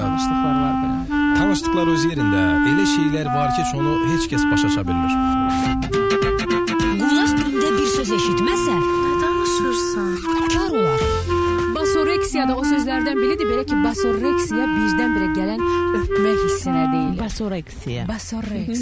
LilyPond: \new Staff \with { instrumentName = "clarinet" } { \time 4/4 \tempo 4 = 112 c'2 d'4 e'4 | d'2 b4 e'4 | d'4 c'2 g'4 | f'8 e'8 d'4 g'4 f'4~ |
f'2. e'4 | a'4 f'4 g'4 c'8 d'8 | dis'8 g'8 gis'8 d'8 g'8 f'8 dis'4~ | dis'4 f'4 g'4 c'4 | }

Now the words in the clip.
tanışlıqlar var belə. Tanışdıqlar öz yerində. Elə şeylər var ki, onu heç kəs başa aça bilmir. Qulaq gündə bir söz eşitməsə, Nə danışırsan? kar olar. Basoreksiya da o sözlərdən biridir. Belə ki, basoreksiya birdən-birə gələn öpmək hissinə deyilir. Basoreksiya. Basoreksiya.